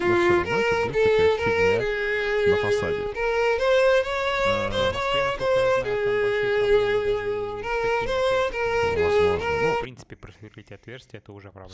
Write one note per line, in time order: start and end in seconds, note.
0.00 0.44 F4
0.44 0.89 A#4
0.93 1.37 A4
1.37 1.79 A#4
1.79 3.13 G#4
3.14 3.58 A#4
3.58 4.03 C5
4.03 4.70 C#5
4.71 4.92 C5
4.92 5.37 C#5
5.39 5.83 C5
5.83 7.62 G#4
7.62 8.06 A#4
8.06 8.51 C5
8.52 8.96 A#4
8.96 9.39 G#4
9.39 9.83 A#4